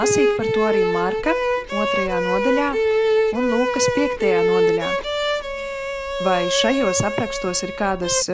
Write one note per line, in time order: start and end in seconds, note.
0.00 0.39 G#4
0.39 1.23 A4
1.23 1.64 B4
1.68 2.08 C#5
2.08 2.70 B4
2.72 3.34 A4
3.34 4.17 B4
4.19 4.80 A4
4.80 5.00 C#5
5.03 5.41 D5
5.41 8.02 C#5
8.03 8.22 C5